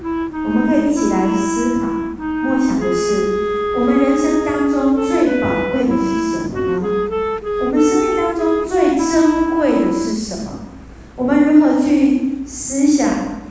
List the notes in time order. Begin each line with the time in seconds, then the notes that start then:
0.00 E4
0.29 D#4
0.93 E4
2.15 D#4
2.78 G#4
4.94 A4
5.24 B4
5.87 E4
6.52 F#4
6.80 G#4
7.09 A4
7.41 G#4
7.72 A4
8.35 G#4
8.67 F#4
8.95 E4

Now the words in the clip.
我们可以一起来思考、默想的是。我们人生当中最宝贵的是什么呢？我们生命当中最珍贵的是什么？我们如何去思想，